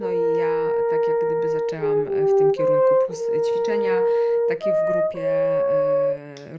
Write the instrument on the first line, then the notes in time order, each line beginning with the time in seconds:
horn
0.00 A#4
1.78 G#4
2.06 G4
2.56 C5
3.09 A#4
4.61 D#5
5.14 C#5